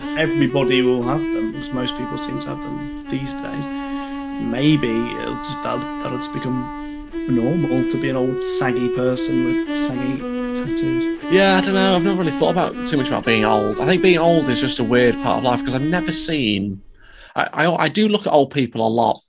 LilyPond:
\new Staff \with { instrumentName = "viola" } { \time 4/4 \tempo 4 = 118 d'8 e'8 fis'4 e'4 d'4~ | d'2 cis'2~ | cis'4 d'2.~ | d'2 e'2 |
fis'2 e'4 d'8 cis'8 | b4 e'4 d'8 cis'8 b8 e'8 | cis'8 b16 ais16 b8 d'8 g'4 fis'8 e'8 | d'4 cis'2 dis'4 | }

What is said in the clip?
everybody will have them because most people seem to have them these days. Maybe it'll just that'll, that'll just become normal to be an old saggy person with saggy tattoos. Yeah, I don't know. I've not really thought about too much about being old. I think being old is just a weird part of life because I've never seen. I, I I do look at old people a lot.